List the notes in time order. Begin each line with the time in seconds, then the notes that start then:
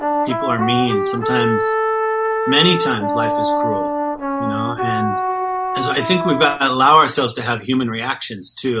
0.00 D4
0.28 E4
0.58 F#4
0.88 G4
1.21 A4
3.00 D4
4.18 C#4
4.77 F#4
5.97 E4